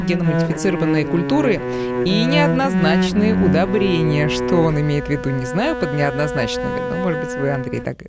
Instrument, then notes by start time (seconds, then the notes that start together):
cello
0.00 F#3
0.24 E3
0.54 D#3
1.03 C#3
1.57 B2
2.08 E3
2.63 F#3
3.11 F#2
3.65 B2
4.71 B3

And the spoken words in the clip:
геномодифицированные культуры и неоднозначные удобрения, что он имеет в виду, не знаю, под неоднозначными, но, может быть, вы, Андрей, так